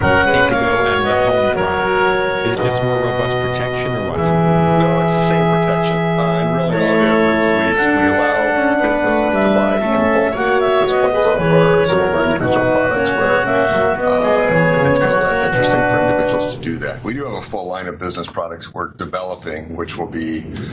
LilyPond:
<<
  \new Staff \with { instrumentName = "clarinet" } { \time 4/4 \tempo 4 = 116 fis''4 f''4 dis''4 cis''4~ | cis''4 dis''2. | e''1~ | e''4 cis''2 fis''4~ |
fis''2 e''2 | fis''8 e''8 dis''4 cis''2 | b'4 cis''4 e''4 dis''4 | cis''2 b'2 | }
  \new Staff \with { instrumentName = "oboe" } { \time 4/4 ais'8 b'8 cis''4. b'8 ais'4~ | ais'4 b'2.~ | b'1~ | b'4 a'2.~ |
a'4 b'2 a'4 | cis''4. b'4. ais'4 | fis'2.~ fis'8 gis'8~ | gis'4 fis'2. | }
  \new Staff \with { instrumentName = "horn" } { \time 4/4 cis'4. fis'2~ fis'8~ | fis'1 | gis'1~ | gis'4 e'2 d'4~ |
d'2. cis'4 | fis'4. gis'16 a'16 gis'4 fis'8 e'8 | dis'4 cis'8 b8 cis'8 ais8 b4~ | b4. ais8 d'2 | }
  \new Staff \with { instrumentName = "double bass" } { \time 4/4 fis8 gis8 ais4 b4 fis4~ | fis4 b,2. | e1~ | e4 a2 d'4~ |
d'8 cis'8 b8 a8 g4 a4 | ais4 b4 e4 fis4 | b,4 ais8 gis8 ais8 fis8 b8 gis8 | e8 cis8 fis4 b,2 | }
>>